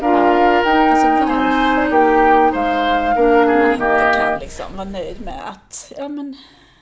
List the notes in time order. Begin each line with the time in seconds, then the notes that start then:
0.00 D4 F4 A#4 F5
0.63 D#4 G5
1.24 C4 C5 G#5
1.89 A#3 G4 G5
2.52 G#3 C5 F5
3.15 A#3 D4 A#4
3.46 G#4
3.76 D#3 A#3 G4 D#5